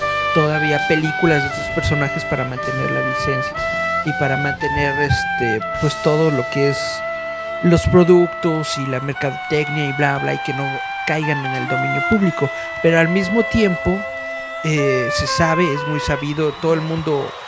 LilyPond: \new Staff \with { instrumentName = "trumpet" } { \time 4/4 \tempo 4 = 118 d''4 g''4 fis''4 e''4~ | e''4 d''2 e''4 | fis''4 a''4 g''4 e''4~ | e''1~ |
e''2 fis''2 | g''2 a''8 g''8 f''4 | e''1~ | e''4 d''4 c''4 b'4 | }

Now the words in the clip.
todavía películas de estos personajes para mantener las licencias y para mantener este pues todo lo que es los productos y la mercadotecnia y bla bla y que no caigan en el dominio público pero al mismo tiempo eh, se sabe es muy sabido todo el mundo